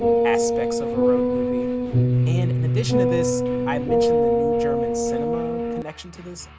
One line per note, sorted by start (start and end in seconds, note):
0.00 0.95 A#3
0.95 1.92 B3
1.93 2.89 B2
2.89 3.86 B3
3.88 5.82 A#3